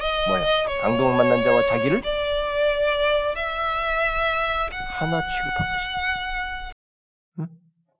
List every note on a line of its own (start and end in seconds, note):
0.00 0.66 D#5
0.66 2.01 C#5
2.03 3.35 D5
3.35 4.70 E5
4.71 6.72 F#5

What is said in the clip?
뭐예요? 강도 만난 자와 자기를 하나 취급한 것입니다. 응?